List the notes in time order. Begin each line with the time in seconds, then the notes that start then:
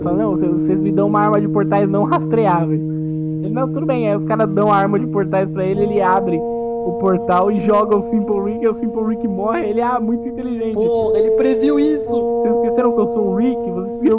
0.00 D#3
5.74 A#3
11.01 A3
12.06 A#3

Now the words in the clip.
fala, não, vocês- vocês me dão uma arma de portais não rastreável. Ele, não, tudo bem. Aí os caras dão a arma de portais pra ele, ele abre o portal e joga o Simple Rick, e o Simple Rick morre. Ele, ah, muito inteligente. Porra, ele previu isso! Vocês esqueceram que eu sou um Rick? Vocês queriam